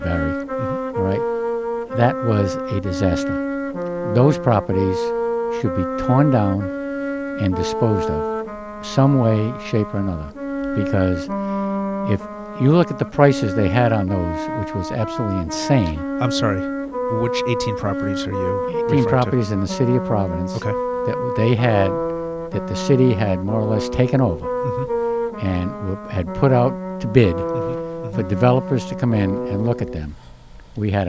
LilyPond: \new Staff \with { instrumentName = "bassoon" } { \time 4/4 \tempo 4 = 64 cis'8 c'8 ais4 c'4 cis'4 | f4 ais4 c'4 cis'4 | a4 gis2 cis'4 | g4 gis4 cis'4 dis'4 |
e'8 dis'8 cis'4 b4 cis'8 b8 | ais8 gis8 fis4 b4 e4 | fis4 b,4 b8 ais8 gis4 | fis4 e4 fis4 b,4 | }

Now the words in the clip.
Barry, Mhm. all right, that was a disaster. Those properties should be torn down and disposed of, some way, shape, or another, because if you look at the prices they had on those, which was absolutely insane. I'm sorry. Which 18 properties are you 18 referring properties in the city of Providence? Okay. that w- they had, that the city had more or less taken over Mm-hmm. and w- had put out to bid Mm-hmm. for developers to come in and look at them. We had